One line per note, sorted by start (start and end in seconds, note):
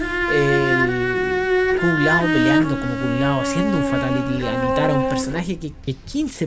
0.00 0.87 F4
0.87 1.76 F#4
1.77 2.21 F4
2.21 2.63 D#4
2.63 4.39 C#4
4.41 5.29 C4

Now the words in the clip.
El Kung Lao peleando como Kung Lao, haciendo un fatality a Nitara, un personaje que, 15